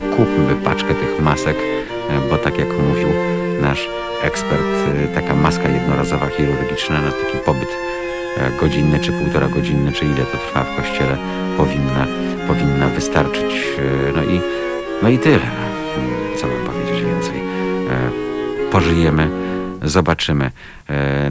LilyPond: <<
  \new Staff \with { instrumentName = "violin" } { \time 4/4 \tempo 4 = 97 g'4 ais'4 c''4 d''4 | c''2 d''4 e''4 | f''2. g''4 | a''4 gis''2. |
g''4 f''4 dis''2 | f''4 dis''4 cis''2~ | cis''4 dis''4 b'4 cis''8 b'8 | ais'4 gis'2 fis'4 | }
  \new Staff \with { instrumentName = "violin" } { \time 4/4 d'4 g'4. a'8 ais'4 | a'2 ais'2 | a'2 c''2~ | c''1 |
cis''4. c''8 ais'4 gis'4~ | gis'1 | g'8 gis'8 ais'4. gis'16 fis'16 gis'4 | fis'2 f'4 cis'4 | }
  \new Staff \with { instrumentName = "viola" } { \time 4/4 ais4 d'4 dis'4 f'4~ | f'2. g'4 | c'2 a'4 g'4 | f'1~ |
f'4 cis'2 c'4 | cis'4. c'8 f'2 | e'4 dis'2 cis'4~ | cis'4 dis'4 cis'8 b8 ais4 | }
  \new Staff \with { instrumentName = "cello" } { \time 4/4 g2 c4 ais,4 | f2 ais4 g4 | f2 f'4 e'4 | f'2 f2 |
ais4 gis4 fis4 gis8 fis8 | f8 fis8 gis4 cis4 cis'8 b8 | ais8 gis8 g8 dis8 gis8 fis8 f4 | fis4 b,4 cis4 fis,4 | }
>>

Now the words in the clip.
kupmy paczkę tych masek, bo tak jak mówił nasz ekspert, taka maska jednorazowa chirurgiczna na taki pobyt godzinny, czy półtora godzinny, czy ile to trwa w kościele, powinna, powinna wystarczyć. No i, no i tyle. No. Hmm, co mam powiedzieć więcej? Pożyjemy Zobaczymy. E,